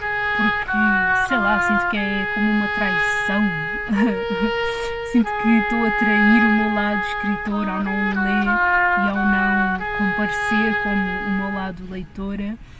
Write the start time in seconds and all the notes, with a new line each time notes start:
0.00 G#4
0.67 F#4
1.28 F4
1.95 G#4
3.95 A#4
5.24 G#4
7.50 D#4
7.85 G#4
8.15 F#4
8.45 F4
9.14 F#4
9.79 G#4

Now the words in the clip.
porque sei lá, sinto que é como uma traição. sinto que estou a trair o meu lado escritor ao não ler e ao não comparecer como o meu lado leitora,